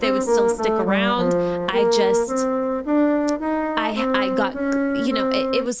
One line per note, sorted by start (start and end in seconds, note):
0.00 0.25 C4
0.25 0.54 A#3
0.57 0.85 A3
0.85 1.13 G3
1.17 1.71 F3
1.71 2.27 A#3
2.27 2.83 C4
2.85 3.39 D4
3.39 3.95 D#4
3.95 4.51 C4
4.53 5.09 C#4
5.09 5.66 C4